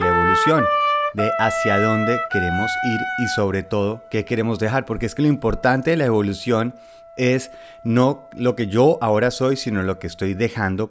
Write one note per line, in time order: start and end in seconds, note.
0.00 0.54 A4
0.56 1.13 D5
1.17 2.30 E5
2.30 3.43 F#5
3.43 10.43 E5